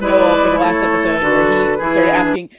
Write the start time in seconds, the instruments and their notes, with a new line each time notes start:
0.00 bassoon G#3, clarinet E4, oboe B4, flute D5
0.57 bassoon A3, oboe A4, flute C#5
1.21 bassoon D3, clarinet F#4, flute B4
1.78 bassoon E3, clarinet E4, oboe G#4
2.10 clarinet D4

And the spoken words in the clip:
Noel for the last episode where he started asking